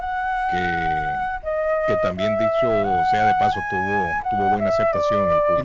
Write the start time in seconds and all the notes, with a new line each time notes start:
0.00 F#5
1.43 D#5
2.17 E5
2.83 F#5
3.51 G#5
4.23 F#5
4.59 E5
4.92 D5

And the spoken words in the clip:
que, que también dicho sea de paso tuvo, tuvo buena aceptación en el público.